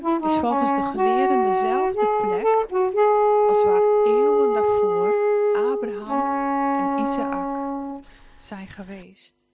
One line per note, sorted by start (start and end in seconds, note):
0.00 0.19 E4
0.19 0.44 D#4
0.45 0.94 C#4
0.94 1.93 F#4
1.93 2.40 G#4
2.40 2.65 A4
2.69 2.93 F#4
2.93 6.03 G#4
6.03 8.01 C#4